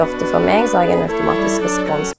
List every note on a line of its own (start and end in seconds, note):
0.00 0.51 B2
0.00 1.04 D4
0.00 0.80 F#4
0.00 1.07 B4
0.57 1.06 B3
0.80 1.07 G#4
1.06 1.33 A3
1.06 1.60 E4
1.06 2.13 A4
1.06 1.60 C#5
1.35 1.60 G3
1.60 2.13 F#3
1.60 1.87 D4
1.60 1.85 D5
1.85 2.13 C#4
1.85 2.12 F#5